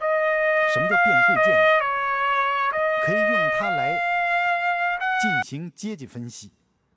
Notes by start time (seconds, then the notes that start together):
0.00 D#5
0.90 F5
1.36 D#5
1.80 C#5
2.71 D#5
3.62 F5
5.00 F#5